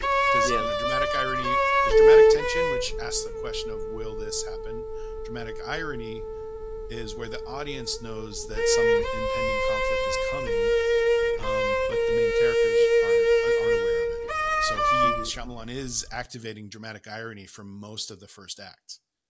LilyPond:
\new Staff \with { instrumentName = "viola" } { \time 4/4 \tempo 4 = 126 cis''4 d''2 cis''4 | a'4 b'4 a'2~ | a'1~ | a'1~ |
a'2 ais'4 c''4~ | c''2 ais'2 | c''4 ais'2.~ | ais'2 dis''4 d''4 | }